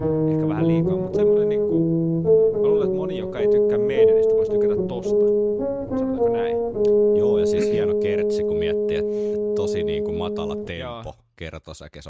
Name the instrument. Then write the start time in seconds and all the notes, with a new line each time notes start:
tuba
0.00 D#3
0.57 E3
0.84 F#3
1.13 G#3
1.69 E3
2.24 A3
2.53 G#3
2.80 F#3
3.36 G#3
3.94 A3
4.48 G#3
4.76 F#3
5.03 G#3
5.58 C#4
5.90 C4
6.17 A#3
6.74 G#3